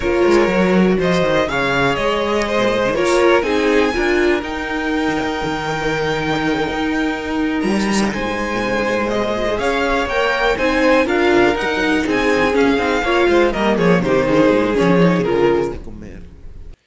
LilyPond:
<<
  \new Staff \with { instrumentName = "violin" } { \time 4/4 \tempo 4 = 122 cis''2 dis''4 f''4 | dis''2 cis''4 gis''4~ | gis''4 g''2.~ | g''2.~ g''8 ais''8~ |
ais''8 gis''2 dis''4 f''8~ | f''8 g''4 gis''4 f''4 fis''8~ | fis''8 gis''4 f''2 dis''8 | cis''8 c''4. cis''4 ais'4 | }
  \new Staff \with { instrumentName = "violin" } { \time 4/4 ais'2 c''4 cis''4~ | cis''4 c''4 ais'4 gis'4 | ais'1~ | ais'1~ |
ais'8 c''2. cis''8~ | cis''4. c''4 ais'4.~ | ais'8 gis'2 cis''8 c''8 ais'8 | gis'8 g'8 gis'2. | }
  \new Staff \with { instrumentName = "viola" } { \time 4/4 f'4 fis'2 gis'4~ | gis'2 f'4 dis'4 | f'4 dis'2.~ | dis'1~ |
dis'2~ dis'8 gis'4.~ | gis'8 ais'4 dis'4 f'4 dis'8~ | dis'4. cis'8 dis'8 f'4 ais8~ | ais8 dis'4. cis'8 dis'8 f'4 | }
  \new Staff \with { instrumentName = "cello" } { \time 4/4 ais8 gis8 fis4 f8 dis8 cis4 | gis2 ais4 c'4 | d'4 dis'2 dis4~ | dis4. dis'2 g8~ |
g8 gis2. cis'8~ | cis'8 ais4 c'4 d'4 dis'8~ | dis'8 c'4 cis'8 c'8 ais8 gis8 g8 | f8 dis4 gis8 f4 cis4 | }
>>